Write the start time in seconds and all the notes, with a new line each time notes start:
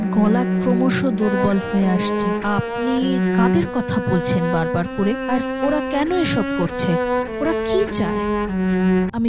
0.01 F#3
1.21 B3
1.52 A#3
1.82 G#3
2.43 A#3
3.01 F#3
3.64 B3
4.84 C4
6.07 C#4
6.68 B3
7.26 A3
7.90 G#3
8.48 F#3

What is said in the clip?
গলা ক্রমশ দুর্বল হয়ে আসছে। আপনি কাদের কথা বলছেন বারবার করে? আর ওরা কেন এসব করছে? ওরা কি চায়? আমি